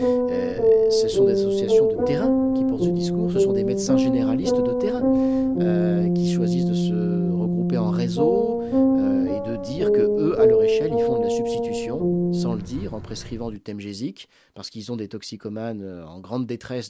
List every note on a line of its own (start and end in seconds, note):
0.00 0.55 B3
0.57 1.12 A3
1.13 1.68 G3
1.68 1.95 A3
1.97 2.20 B3
2.20 2.75 C4
2.79 3.34 F3
3.34 3.87 G3
3.87 4.42 C4
4.44 4.99 B3
5.00 5.55 C4
5.55 8.16 F3
8.16 8.71 A#3
8.71 9.26 C4
9.26 9.79 C#4
9.79 10.34 G#3
10.36 10.88 A3
10.88 11.98 A#3
11.99 12.54 F3